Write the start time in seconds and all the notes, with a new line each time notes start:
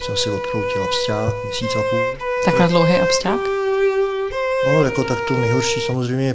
0.00 B4
1.61 C5
2.19 B4
2.69 C5
3.25 G4
4.31 C5
4.86 A#4